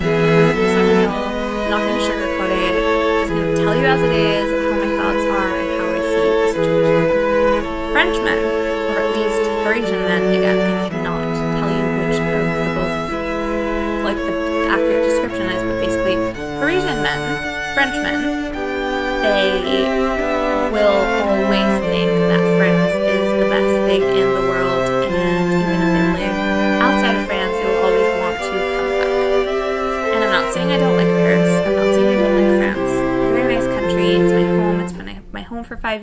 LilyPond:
<<
  \new Staff \with { instrumentName = "violin" } { \time 4/4 \tempo 4 = 55 e''4 dis''4 cis''4 b'4~ | b'4 cis''4 b'4 cis''4~ | cis''4 d''4 e''2~ | e''4 cis''8 b'8 cis''4 fis''4~ |
fis''4 g''4 e''4 f''8 e''8 | d''2 e''4 a''4 | g''4 f''2 e''4 | d''2 c''2 | }
  \new Staff \with { instrumentName = "violin" } { \time 4/4 gis'8 a'8 b'4. a'8 gis'4 | b'4. a'8 gis'8 b'8 a'4~ | a'2 gis'2 | b'4 a'2.~ |
a'4 g'2 c''4~ | c''4 b'4 c''2 | b'4 c''4 d''4. c''8~ | c''4 b'4 g'4 a'4 | }
  \new Staff \with { instrumentName = "viola" } { \time 4/4 b4. e'2~ e'8~ | e'1~ | e'4 fis'4 b2 | e'2. d'4~ |
d'2 c'8 d'8 c'4 | a'4 g'2 f'8 e'8 | d'4 a'4 g'4. a'16 ais'16 | a'4 g'8 f'8 e'4 f'4 | }
  \new Staff \with { instrumentName = "cello" } { \time 4/4 e8 fis8 gis4 a4 e4 | gis4 a4 e8 gis8 a4 | gis4 fis4 e2 | gis4 a4 a,4 d4 |
d'4 b4 c'8 b8 a8 g8 | f4 g4 c4 f4 | g4 a4 b4 c'4 | f4 g4 c4 f4 | }
>>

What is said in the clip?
going to be 100% real. I'm not going to sugarcoat it. I'm just going to tell you as it is, how my thoughts are, and how I see the situation. Frenchmen, or at least Parisian men, again, I cannot tell you which of the both, like the accurate description is, but basically, Parisian men, Frenchmen, they will always think that France is the best thing in the world, and even if they live outside of France, they will always want to come back. And I'm not saying I don't like Paris. I'm not saying I don't like France. Very nice country. It's my home. It's been my home for five